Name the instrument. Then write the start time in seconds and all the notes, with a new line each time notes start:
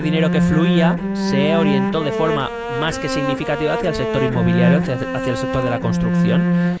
cello
0.00 F3
0.99 G3
1.93 A3
2.40 A#3
2.90 C4
3.38 A#3
3.84 A3
4.34 F3
4.87 C4
5.81 F3